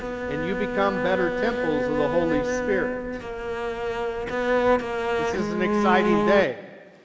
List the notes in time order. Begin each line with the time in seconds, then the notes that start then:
0.00 B3
3.20 A#3
4.29 B3
4.80 A#3
5.36 G#3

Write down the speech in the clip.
And you become better temples of the Holy Spirit. This is an exciting day.